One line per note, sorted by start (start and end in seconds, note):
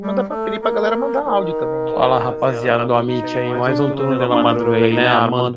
0.02 0.29 G3
0.29 0.60 A3
0.61 1.22 A#3
1.24 3.06 D#3
3.06 3.66 D#4
3.66 3.96 D4
3.97 4.27 C4
4.28 4.58 D4
4.59 4.89 A#3
4.89 5.20 D#4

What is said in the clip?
manda pra pedir pra galera mandar áudio também, né? Fala, rapaziada do Amit aí, mais um turno pela madruga aí, né? Armando